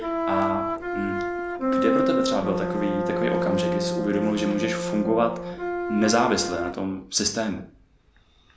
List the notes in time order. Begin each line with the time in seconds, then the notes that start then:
0.00 E4
0.81 F4
1.59 C4
2.41 F3
5.56 F4